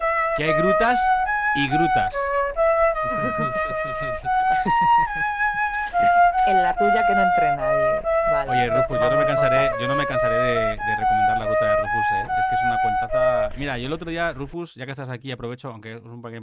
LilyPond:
\new Staff \with { instrumentName = "flute" } { \time 4/4 \tempo 4 = 142 e''4 dis''4 fis''4 gis''4 | fis''4 cis''4 e''4 dis''4~ | dis''2 fis''4 ais''4 | gis''2 f''4 fis''4 |
f''2 dis''4 e''4 | fis''8 e''8 dis''4 e''4 cis''4 | dis''4 e''8 gis''8 fis''4 dis''4 | gis''4 fis''2 dis''4 | }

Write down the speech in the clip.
que hay grutas y grutas. En la tuya que no entre nadie. Vale, Oye, lo Rufus, yo no me cansaré, nota. yo no me cansaré de, de recomendar la gruta de Rufus, ¿eh? Es que es una cuentaza. Mira, yo el otro día, Rufus, ya que estás aquí, aprovecho, aunque es un pequeño